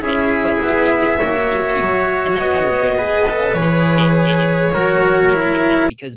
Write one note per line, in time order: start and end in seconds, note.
0.00 0.59 C#4
0.00 1.19 E4
0.00 1.18 G#4
0.00 2.38 E5
0.61 1.20 B3
1.18 1.81 A#3
1.18 2.98 F#4
1.18 2.95 C#5
1.81 2.38 F#3
2.38 3.53 B3
2.38 3.53 D#5
2.97 3.27 G#4
2.97 4.73 B4
3.29 3.56 A4
3.53 4.71 E3
3.53 4.74 G#4
3.53 5.88 C#5
4.72 5.90 F#3
4.72 5.33 F#4
4.72 5.90 A#4
5.33 5.90 E4